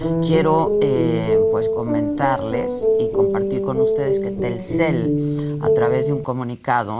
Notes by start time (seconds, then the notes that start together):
0.00 E3
0.32 F#3
0.63 G#3
0.94 E3
1.25 A3
1.86 D4
2.20 C#4
2.50 B3
2.80 A3
3.12 G3
3.74 A3
4.05 G3
4.38 F#3
4.70 E3
5.01 D3
5.62 A3